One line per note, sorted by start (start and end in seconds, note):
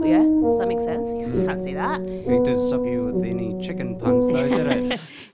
0.00 0.42 D#4
0.42 1.31 A#3
1.35 2.24 F#3
2.26 3.12 B3
3.12 4.01 F#3
4.04 4.93 B3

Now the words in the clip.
yeah. Does that make sense? You can't, you can't say that. It did stop you with any chicken puns, though, did it?